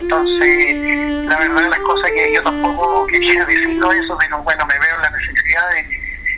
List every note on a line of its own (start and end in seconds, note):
0.00 0.67 F4
0.67 1.37 D4
1.38 1.73 E4
1.76 2.06 G4
2.06 2.41 A4
2.43 2.78 D4
2.79 3.10 G4
3.10 3.45 F4
3.47 4.17 E4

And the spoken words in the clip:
Entonces, la verdad las cosas que yo tampoco quería decirlo eso, pero bueno, me veo la necesidad de,